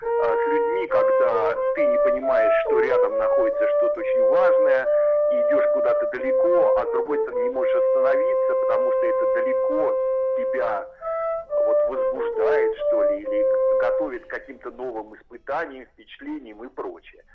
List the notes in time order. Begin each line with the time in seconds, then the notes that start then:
0.02 A#4
0.89 C5
1.31 A#4
1.54 C5
1.76 D5
2.22 E5
2.66 A4
2.87 B4
3.08 C#5
3.53 D5
3.98 C5
4.83 D5
6.17 C5
6.84 A#4
7.06 A4
7.31 B4
7.53 C5
11.01 E5
11.49 D5
11.93 C5
12.15 A#4
12.33 A4
12.77 D5
13.24 C5